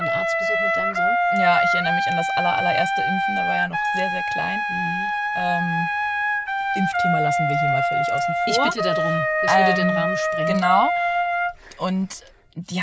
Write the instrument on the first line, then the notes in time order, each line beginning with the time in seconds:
trumpet
0.00 E5
0.94 F5
1.83 G5
3.72 G#5
6.47 G5
6.93 F5
8.77 D#5
10.61 F5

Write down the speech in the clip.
ein Arztbesuch mit deinem Sohn? Ja, ich erinnere mich an das aller, allererste Impfen, da war er noch sehr, sehr klein. Mhm. Ähm, Impfthema lassen wir hier mal völlig außen vor. Ich bitte darum, das würde ähm, den Rahmen sprengen. Genau. Und die